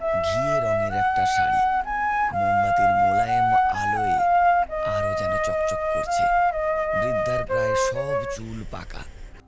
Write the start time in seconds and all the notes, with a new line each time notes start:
0.00 E5
0.89 F#5
1.85 G#5
2.32 F5
3.26 F#5
3.73 G#5
3.96 F#5
4.18 F5
4.68 D#5
6.06 F5
6.51 D#5
7.48 C5
7.93 C#5